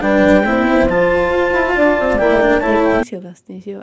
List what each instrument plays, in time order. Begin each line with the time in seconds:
0.00 bassoon G3, cello D4, horn B4, clarinet G5
0.43 bassoon C4, cello E4, horn C5
0.88 bassoon F3, cello F4, clarinet A5
1.29 bassoon F4
1.52 bassoon E4
1.74 bassoon D4, horn D5
1.99 bassoon C4
2.18 bassoon A#3, cello E4, clarinet G5
2.41 cello D4
2.59 bassoon A3, cello E4, horn C#5, clarinet A5
2.84 clarinet G5